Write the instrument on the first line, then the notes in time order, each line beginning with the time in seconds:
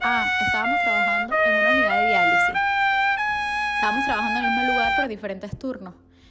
trumpet
0.00 F#5
0.63 F5
1.31 D#5
1.89 F5
2.53 G5
3.17 G#5
4.42 G5